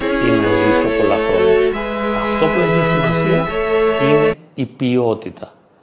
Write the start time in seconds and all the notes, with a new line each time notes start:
0.00 C#4 E4 G#4 C#5
0.43 B3
0.84 A3 A4
1.33 F#4
1.72 G#3 G#4 B4 E5
2.59 E3
3.48 A3 A4 C#5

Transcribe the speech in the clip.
ή να ζήσω πολλά χρόνια. Αυτό που έχει σημασία είναι η ποιότητα.